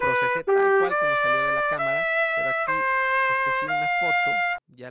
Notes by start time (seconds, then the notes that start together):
0.00 B4
0.47 G4
0.89 D5
1.78 E5
2.67 C5
3.68 F5